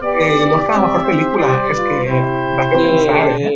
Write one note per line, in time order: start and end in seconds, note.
0.00 0.68 B3
0.00 1.69 G4
0.00 0.68 D5
0.00 1.03 D5
0.73 1.37 C4
0.73 1.37 E5
1.03 1.71 C5
1.37 2.04 G3
1.37 2.05 D5
1.71 2.05 F4
1.71 2.04 B4
2.05 2.72 C3
2.05 3.06 E4
2.05 3.38 G4
2.05 3.38 C5
2.72 3.05 C4
3.05 3.38 A#3
3.05 3.38 D4